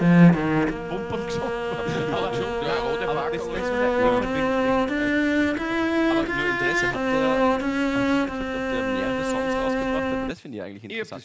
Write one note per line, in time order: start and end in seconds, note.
0.00 0.33 F3
0.33 0.67 D#3
0.69 3.56 A#3
3.58 4.22 B3
4.22 4.88 C4
4.88 5.56 D4
5.57 6.25 E4
6.26 6.93 F4
6.94 7.60 C4
7.60 8.28 C#4
8.28 10.30 C4